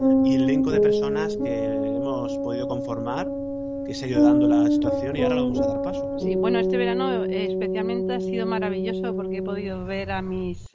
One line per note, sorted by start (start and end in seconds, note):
0.00 0.69 C4
0.70 1.39 G#3
1.39 4.13 C#4
4.13 4.82 D4
4.83 5.18 C#4
5.18 5.52 B3
5.55 6.21 C#4
6.21 9.66 F#3